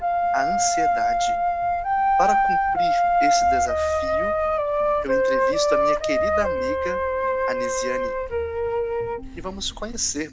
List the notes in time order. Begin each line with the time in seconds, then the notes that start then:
0.00 F5
1.83 G5
2.75 F5
3.67 D#5
4.57 D5
5.07 C5
5.52 D5
6.00 D#5
6.44 C5
8.29 A#4